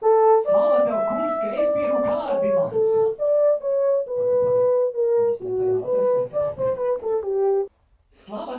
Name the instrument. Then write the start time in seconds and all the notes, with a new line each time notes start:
horn
0.02 A4
0.45 D5
0.89 E5
1.56 D5
2.26 C#5
2.72 A4
3.18 D5
3.60 C#5
4.06 B4
4.94 A#4
5.40 F#4
5.83 B4
6.32 D5
6.57 C5
6.76 B4
7.01 A4
7.22 G4